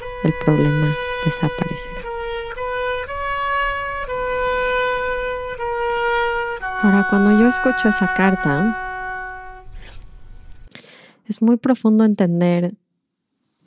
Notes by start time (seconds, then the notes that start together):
0.00 B4
2.03 A#4
2.56 B4
3.06 C#5
4.07 B4
5.58 A#4
6.60 F#4